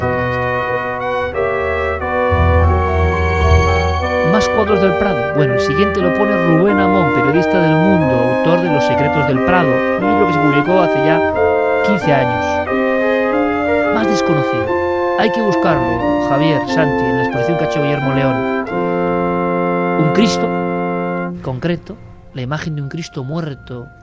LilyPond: <<
  \new Staff \with { instrumentName = "trumpet" } { \time 4/4 \tempo 4 = 90 dis''4. fis''8 e''4 d''4 | cis''2 d''4 g''4 | d''4 dis''4 f''4 g''4 | gis''4 g''8 f''8 dis''4 f''4 |
g''4 f''4 g''4 dis''4 | f''4 g''4 a''2 | ais''4 a''4 g''2 | f''1 | }
  \new Staff \with { instrumentName = "horn" } { \time 4/4 b'2 cis''4 b'4 | ais'2 b'4 d''4~ | d''4 c''4 ais'2 | c''4 d''4 c''4 ais'8 gis'8 |
g'4 c''4 d''4 c''4~ | c''16 d''8. c''2. | d''4 a'4 d''4 c''8 g'8 | a'1 | }
  \new Staff \with { instrumentName = "trombone" } { \time 4/4 fis'2 g'4 fis'4~ | fis'2. g'4~ | g'2 f'4 dis'4~ | dis'4 d'4 g'4 f'4 |
dis'2 d'4 g'8 gis'8~ | gis'8 ais'16 gis'16 g'4 f'2~ | f'2. e'4 | c'1 | }
  \new Staff \with { instrumentName = "tuba" } { \time 4/4 b,4 b4 ais4 b4 | fis2 b4 ais4 | g4 c'4 d'4 dis'4 | c'4 b4 c'4 d'4 |
dis'4 a4 b4 c'4 | d'4 e'4 f'4~ f'16 e'8. | d'4 c'4 ais4 c'4 | f1 | }
>>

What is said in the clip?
al maestro. Más cuadros del Prado. Bueno, el siguiente lo pone Rubén Amón, periodista del Mundo, autor de Los secretos del Prado, un libro que se publicó hace ya 15 años. Más desconocido. Hay que buscarlo, Javier, Santi, en la exposición que ha hecho Guillermo León. Un Cristo, concreto, la imagen de un Cristo muerto,